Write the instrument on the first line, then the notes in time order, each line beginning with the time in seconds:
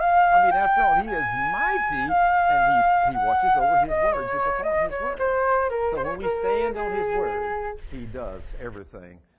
flute
0.00 F5
0.50 G5
1.07 G#5
2.08 F5
3.12 F#5
3.60 F5
3.88 D#5
4.12 C#5
4.63 D#5
4.90 C#5
5.18 C5
5.69 A#4
5.96 C5
6.04 C#5
6.22 A#4
6.74 G#4